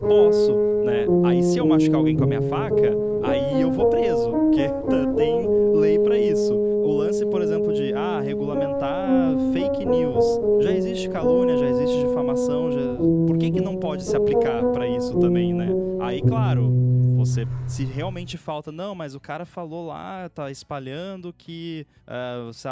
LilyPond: \new Staff \with { instrumentName = "tuba" } { \time 4/4 \tempo 4 = 111 gis2 f4 dis4 | cis4 gis4 cis'8 c'8 ais4 | dis'8 cis'8 c'8 ais8 gis2~ | gis2.~ gis8. cis'16~ |
cis'8. c'4 cis'8 b8 ais8 gis8 fis16~ | fis8. b2.~ b16 | e4 fis4 gis8 ais8 b4 | f4 fis4 b,2 | }